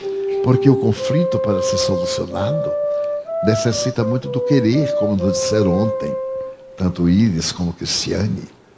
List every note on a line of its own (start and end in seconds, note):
0.00 0.96 G4
0.96 2.29 C5
2.30 3.25 D5
3.25 3.71 E5
3.71 3.95 D5
3.97 4.21 C5
4.23 4.72 B4
4.72 5.18 D5
5.18 6.63 C5